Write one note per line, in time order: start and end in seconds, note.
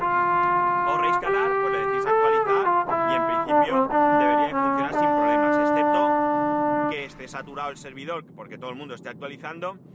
0.00 1.22 F4
1.25 2.06 G4
2.06 2.46 A4
2.46 2.64 G4
2.64 2.85 F4
2.90 3.47 E4
3.47 3.68 D4
3.68 3.88 C4
3.91 4.51 D4
4.51 4.91 C#4
4.92 6.96 D4